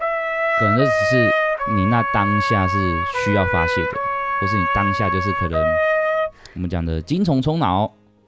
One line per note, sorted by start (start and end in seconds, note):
0.00 0.78 E5
0.78 1.57 D#5
1.58 3.13 C#5
3.13 3.92 B4
3.93 5.51 C#5
5.53 6.32 D#5